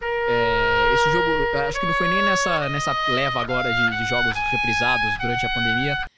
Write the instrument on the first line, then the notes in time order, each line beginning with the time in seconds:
oboe
0.01 A#4
1.74 C#5
2.60 D#5
3.47 F5
3.91 F#5
4.34 G#5
5.19 F#5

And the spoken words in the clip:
É, esse jogo, acho que não foi nem nessa, nessa leva agora de, de jogos reprisados durante a pandemia.